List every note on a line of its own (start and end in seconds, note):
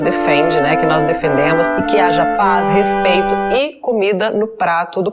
0.00 0.57 D4
0.00 0.60 F4
0.00 1.20 A4
0.00 1.22 F5
0.57 1.17 C4
0.64 1.18 E4
1.18 1.80 B3
1.18 2.38 D4
1.18 1.81 G4
1.18 1.83 E5
1.80 2.38 A3
1.80 2.39 A4
1.80 2.42 F5
2.38 3.58 G3
2.38 3.59 G4
2.38 3.59 B4
2.38 3.59 G5